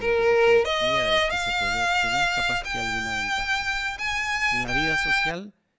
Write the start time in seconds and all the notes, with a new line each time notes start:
0.00 A#4
0.65 D#5
1.30 F5
2.64 G5
3.98 G#5
4.67 G5